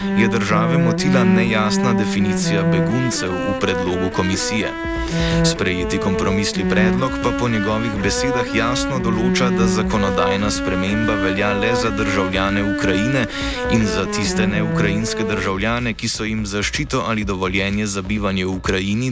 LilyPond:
\new Staff \with { instrumentName = "cello" } { \time 4/4 \tempo 4 = 124 g4 e4 fis4 g4~ | g8 fis8 e4 e'8 d'16 c'8. b8 | a8 dis'8 b8 e'4 e4 a8~ | a4. fis4 cis'4 d'8 |
cis'8 b4 cis'4 fis4.~ | fis8 b4 cis'4 d'4 b8~ | b8 cis'4 d'2 cis'8 | b8 a8 gis8 fis8 e4 a4 | }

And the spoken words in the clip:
je države motila nejasna definicija beguncev v predlogu komisije. Sprejeti kompromisli predlog pa po njegovih besedah jasno določa, da zakonodajna sprememba velja le za državljane Ukrajine in za tiste neukrajinske državljane, ki so jim zaščito ali dovoljenje za bivanje v Ukrajini